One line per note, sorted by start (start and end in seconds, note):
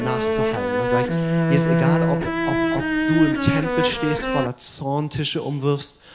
0.00 0.55 A3
0.55 1.08 B3
1.08 2.20 E3
2.24 2.79 E4
2.79 3.35 D#4
3.35 3.63 C#4
3.63 3.91 B3
3.92 4.20 A#3
4.21 4.47 C4